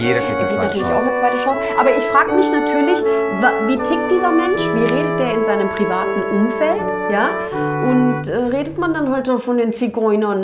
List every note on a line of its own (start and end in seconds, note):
0.00 0.77 A#3
0.00 0.75 C#4
0.00 0.77 C#5
0.00 0.75 F#5
0.76 1.52 B3
0.76 1.51 F#4
0.76 1.53 B4
0.76 1.49 D5
1.49 2.27 C#4
1.49 2.26 E4
1.49 4.51 A4
1.49 2.24 E5
2.27 2.99 D4
2.27 3.01 D4
2.27 3.02 F#5
2.99 3.74 A3
2.99 3.76 C#4
2.99 3.77 E5
3.77 4.52 B3
3.77 4.14 D4
3.77 5.26 D5
4.16 4.53 F#4
4.51 5.28 E3
4.51 6.77 E4
4.51 5.26 G#4
5.26 6.00 A3
5.26 8.28 A4
5.26 6.76 C#5
6.00 6.75 G3
6.77 7.51 F#3
6.77 7.14 D4
6.77 7.52 D5
7.17 7.51 E4
7.51 8.26 D3
7.51 8.26 F#4
7.51 8.28 B4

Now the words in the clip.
Jeder kriegt, er kriegt natürlich Chance. auch eine zweite Chance. Aber ich frage mich natürlich, wie tickt dieser Mensch? Wie redet der in seinem privaten Umfeld? Ja. Und äh, redet man dann heute von den Zigeunern?